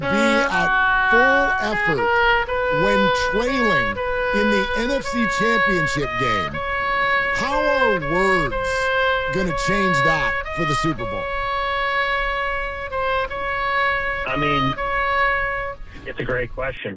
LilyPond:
\new Staff \with { instrumentName = "oboe" } { \time 4/4 \tempo 4 = 122 cis'4 fis'2~ fis'8 gis'8 | ais'4 b'2 cis''4 | b'2~ b'16 cis''4.~ cis''16~ | cis''16 dis''4 cis''2 c''8.~ |
c''16 cis''4 c''2 cis''8.~ | cis''4~ cis''16 dis''4 cis''4.~ cis''16~ | cis''2~ cis''16 c''8. cis''4~ | cis''4 dis''4 cis''2 | }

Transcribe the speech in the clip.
be at full effort when trailing in the NFC Championship game, how are words going to change that for the Super Bowl? I mean, it's a great question,